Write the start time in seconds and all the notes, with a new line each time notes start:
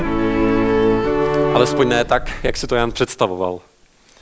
0.00 A2 C#4 E4 A4
1.03 D3 D4 F#4